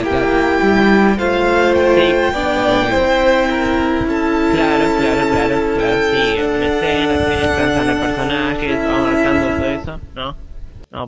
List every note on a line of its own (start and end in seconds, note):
0.00 0.58 A#3
0.00 1.15 E4
0.00 1.17 G4
0.00 1.18 G5
0.61 1.18 G3
1.17 2.31 A3
1.17 2.34 F4
1.17 2.32 C5
1.17 1.74 F5
1.74 4.05 G5
2.31 2.89 B3
2.31 2.89 D4
2.31 2.90 D5
2.89 4.04 C4
2.89 6.35 E4
2.89 3.48 C5
3.50 4.07 A#4
4.04 6.35 C#4
4.04 9.84 A4
4.04 5.78 A5
5.78 6.36 G5
6.35 8.65 D4
6.35 8.66 D4
6.35 8.68 F#5
8.65 9.81 C#4
8.65 9.82 E4
8.65 9.84 E5